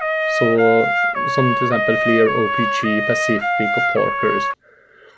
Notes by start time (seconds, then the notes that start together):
0.00 D#5
0.58 F5
1.14 C#5
1.71 D#5
2.26 C#5
2.83 D#5
3.40 F5
3.96 C#5